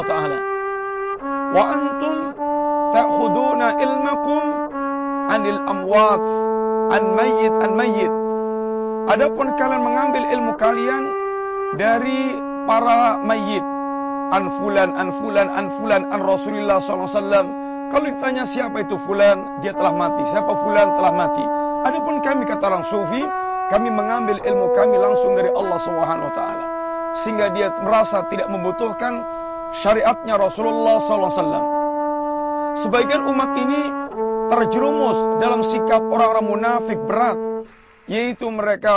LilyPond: \new Staff \with { instrumentName = "trombone" } { \time 4/4 \tempo 4 = 51 g'4 cis'4 d'2 | cis'4 a2. | d'4 g'4 cis'2~ | cis'1~ |
cis'8. d'2~ d'8 e'8 fis'16~ | fis'8. b4 e'2~ e'16~ | e'2 d'2 | cis'4 a2. | }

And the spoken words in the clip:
wa taala. Wa antum ta'khuduna ilmakum anil amwat, an mayyit, an mayyit. Adapun kalian mengambil ilmu kalian dari para mayit, an fulan, an fulan, an fulan, an Rasulullah SAW. Kalau ditanya siapa itu fulan, dia telah mati. Siapa fulan telah mati. Adapun kami kata orang sufi, kami mengambil ilmu kami langsung dari Allah Subhanahu wa taala. Sehingga dia merasa tidak membutuhkan syariatnya Rasulullah SAW. Sebagian umat ini terjerumus dalam sikap orang-orang munafik berat, yaitu mereka